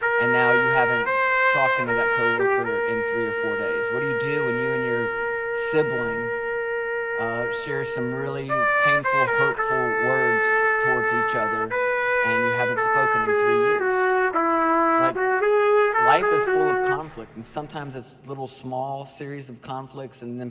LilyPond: \new Staff \with { instrumentName = "trumpet" } { \time 4/4 \tempo 4 = 113 ais'2 c''4. ais'8~ | ais'8 g'8 ais'2.~ | ais'1~ | ais'1 |
d''4 c''8 ais'8 a'2~ | a'2 b'2 | a'4 gis'4 fis'4 e'4~ | e'8 fis'8 gis'4 a'8 gis'8 fis'4 | }